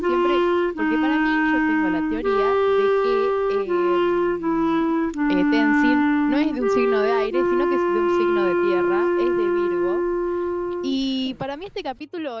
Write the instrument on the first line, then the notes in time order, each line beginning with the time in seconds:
clarinet
0.00 F4
0.74 D#4
2.21 G4
3.66 F4
4.39 E4
5.13 D4
6.58 G4
7.30 F4